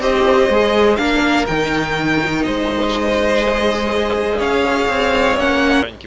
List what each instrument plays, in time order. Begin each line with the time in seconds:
0.00 cello C4, viola G4, violin C5 D#5
0.48 cello G#3, viola G#4
0.96 cello A#3, viola D4, violin A#4 F5
1.46 cello D#3, viola D#4, violin G5
2.42 cello G#3, violin C5 D#5
3.41 viola G#4
4.38 cello C#4, violin C#5 F5
4.88 cello C4
5.36 cello A#3, viola C#4, violin F#5